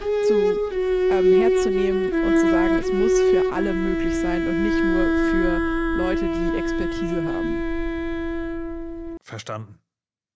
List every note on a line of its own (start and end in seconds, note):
0.01 0.71 G#4
0.71 2.11 F#4
2.11 2.82 E4
2.82 3.52 F#4
3.53 9.17 E4